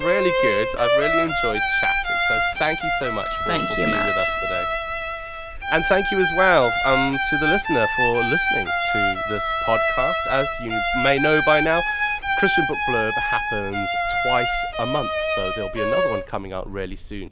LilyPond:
\new Staff \with { instrumentName = "violin" } { \time 4/4 \tempo 4 = 118 c''4. d''8 e''8 f''8 g''4 | f''4 g''8 f''8 e''2~ | e''2. g''4~ | g''4 f''4 g''4 a''4 |
g''4 f''4 e''2~ | e''4 f''4 g''4 gis''4 | g''4 gis''2 f''4~ | f''4 dis''2 cis''4 | }